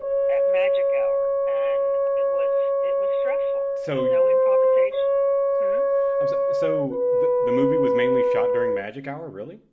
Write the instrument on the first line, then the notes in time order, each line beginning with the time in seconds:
horn
0.00 C#5
3.95 C5
4.91 C#5
6.90 B4